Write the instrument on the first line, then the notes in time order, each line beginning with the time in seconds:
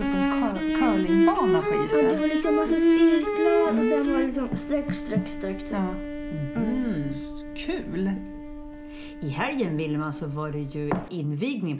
viola
0.00 C#4
0.54 D#4
1.07 E4
1.36 F#4
1.61 G#4
1.88 A4
2.18 D#4
2.43 G#4
2.68 E4
3.22 G#4
3.77 A4
4.05 E4
4.30 D4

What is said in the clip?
upp en cur- curlingbana på Ja, isen. det var liksom massa cirklar och sen var det liksom streck, streck, streck. Typ. Ja. Mm. Kul! I helgen Vilma så var det ju invigning